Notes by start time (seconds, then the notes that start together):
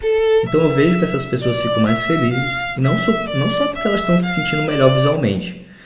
0.01 A4
0.46 E5
1.40 D5
1.86 E5
2.31 F5
2.83 E5
3.26 D5
3.75 E5
4.22 F5
4.68 D5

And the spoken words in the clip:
Então eu vejo que essas pessoas ficam mais felizes e não, so, não só porque elas estão se sentindo melhor visualmente,